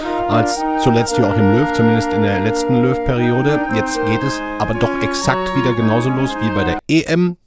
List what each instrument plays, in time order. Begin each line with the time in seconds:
0.00 bassoon D#4, clarinet F4, oboe A#4, flute F5
0.28 bassoon D4
0.55 clarinet D#4, bassoon D#4, flute G5
1.07 bassoon A#3, clarinet D4, flute F5
3.15 bassoon D#4, clarinet D#4, flute G5
3.45 bassoon D4
3.67 bassoon C4, oboe C5
3.93 bassoon A#3
4.18 bassoon G#3, flute G#5
4.70 bassoon C#4, clarinet F4, oboe C#5
5.21 bassoon F#3, clarinet F#4, flute A#5
5.51 clarinet F4
5.74 bassoon G#3, clarinet D#4, flute G#5
6.05 clarinet C#4
6.28 clarinet D#4, oboe C5
6.57 flute F#5